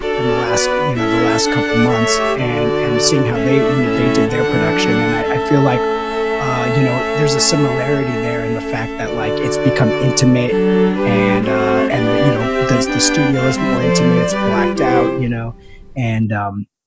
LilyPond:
<<
  \new Staff \with { instrumentName = "violin" } { \time 4/4 \tempo 4 = 126 d''2 e''4 fis''4 | e''4 d''2 e''4~ | e''4 fis''2 e''4~ | e''1~ |
e''2. d''4~ | d''2 a'4 b'4 | c''4 d''4 e''4 g''4 | f''8 e''8 d''2 c''4 | }
  \new Staff \with { instrumentName = "violin" } { \time 4/4 a'4 b'4 a'4. d''8 | cis''4 a'2.~ | a'1~ | a'1~ |
a'1~ | a'2. g'4 | fis'4 g'2. | c''2 b'4 g'4 | }
  \new Staff \with { instrumentName = "viola" } { \time 4/4 fis'2 e'4 d'8 a'8~ | a'8 g'8 fis'2 cis'8 d'8 | cis'4 d'2 cis'4~ | cis'1~ |
cis'2. fis'4~ | fis'2 d'2 | c'4 d'4 c'4 d'4 | c'4 a'4 g'8 f'8 e'4 | }
  \new Staff \with { instrumentName = "cello" } { \time 4/4 d'8 cis'8 b4 cis'4 d'4 | a4 d2 a4 | a,4 d8 e8 fis8 d8 a4~ | a1~ |
a2. d4~ | d2 fis4 g4 | a4 b4 c'4 b4 | a8 g8 f4 g4 c4 | }
>>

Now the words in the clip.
in the last, you know, the last couple months and, and seeing how they, you know, they did their production. And I, I feel like, uh, you know, there's a similarity there in the fact that like it's become intimate and uh, and the you know the the studio is more intimate. It's blacked out, you know, and um,